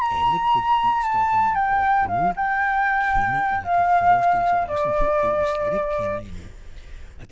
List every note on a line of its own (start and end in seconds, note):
0.00 1.03 A#5
1.03 1.55 A5
1.55 2.07 G5
2.07 2.33 F5
2.35 3.64 G5
3.64 4.67 F5
4.67 6.24 D5